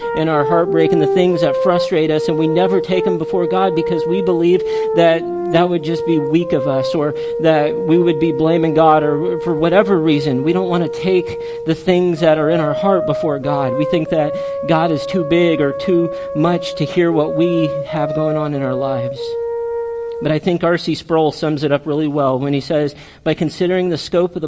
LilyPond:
\new Staff \with { instrumentName = "horn" } { \time 4/4 \tempo 4 = 94 ais'8 a'8 g'4 c''4 ais'4~ | ais'8 a'8 ais'2 a'4 | f'4 ais'4 c''4 ais'4~ | ais'1~ |
ais'2. dis''4~ | dis''4 c''4 cis''2~ | cis''2~ cis''8. gis'16 cis''4 | dis''4 cis''4 ais'2 | }